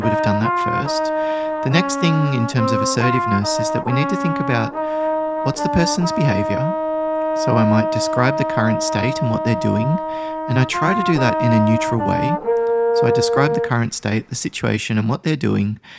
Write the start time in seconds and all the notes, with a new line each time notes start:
0.02 D#4
0.43 F4
0.85 D#4
1.70 C#4
2.56 C4
3.00 F4
3.42 D#4
3.88 C#4
4.73 D#4
5.56 D4
6.02 D#4
10.72 F4
11.17 D#4
11.98 D4
12.43 A#3